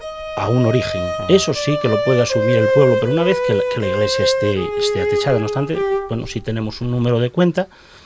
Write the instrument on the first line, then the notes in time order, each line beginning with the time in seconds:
violin
0.00 D#5
1.54 D5
2.29 C5
3.03 B4
3.80 C5
4.55 G#4
5.73 G4